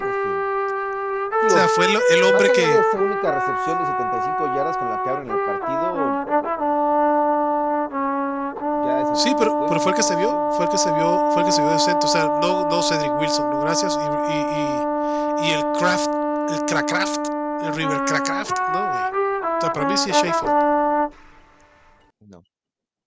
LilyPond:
\new Staff \with { instrumentName = "trombone" } { \time 4/4 \tempo 4 = 91 g'2 a'4 b'4 | a'8 g'8 fis'2. | g'8 e'8 cis'8 d'16 e'16 d'2 | cis'4 d'2.~ |
d'1~ | d'1~ | d'2. cis'4 | fis'4 g'8 e'8 cis'8 d'16 e'16 d'4 | }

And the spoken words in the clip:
porque. O sea, fue el, el hombre más allá de que. esa única recepción de 75 yardas con la que abren el partido. Ya esa, Sí, pero, pero fue el que se vio, fue el que se vio, fue el que se vio decente. O sea, no, no Cedric Wilson, no gracias. Y, y, y, y el Kraft, el Crackraft, River Crackraft, no, güey. O sea, para mí sí es Sheffield. No.